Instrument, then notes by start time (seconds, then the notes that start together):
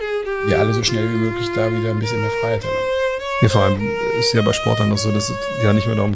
violin
0.00 G#4
0.25 G4
0.87 F4
2.01 A#4
2.62 C5
3.19 C#5
3.48 C5
3.79 A#4
4.35 D#5
4.94 C#5